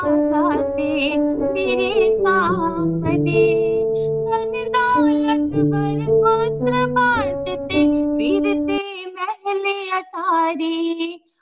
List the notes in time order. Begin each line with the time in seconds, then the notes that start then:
0.02 D4
0.55 C#4
1.09 D4
1.40 C#4
1.65 B3
1.92 A3
2.17 G3
2.48 F#3
2.75 E3
3.05 D3
3.31 A3
4.94 D4
5.53 D3
6.05 A3
6.60 B3
7.15 C#4
7.73 D4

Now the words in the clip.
जाते मेरे सामने। धन दौलत वर पुत्र बांटते, फिरते महले अटारी।